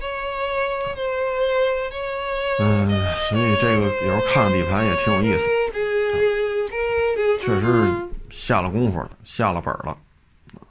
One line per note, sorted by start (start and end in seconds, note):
0.00 0.95 C#5
0.95 1.90 C5
1.91 2.86 C#5
2.89 3.34 D#5
3.34 3.80 C#5
3.80 4.76 C5
4.76 5.22 C#5
5.22 5.70 A#4
5.73 6.68 G#4
6.70 7.16 A#4
7.16 7.39 G#4
7.42 7.62 F#4
7.62 8.10 F4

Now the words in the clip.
啊。嗯，所以这个有时候看看底盘也挺有意思啊。确实是下了功夫了，下了本了。